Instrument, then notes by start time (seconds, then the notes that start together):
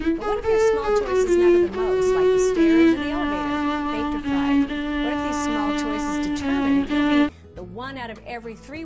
viola
0.00 E4
0.21 G#4
0.43 A4
0.83 G#4
1.06 F#4
1.26 F4
1.74 F#4
2.56 E4
2.95 D4
4.24 C#4
4.68 D4
6.40 C#4
6.90 D4